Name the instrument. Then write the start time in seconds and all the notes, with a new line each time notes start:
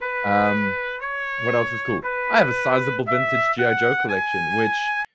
trumpet
0.00 B4
1.00 C#5
2.02 B4
3.06 E5
3.57 F#5
4.08 G#5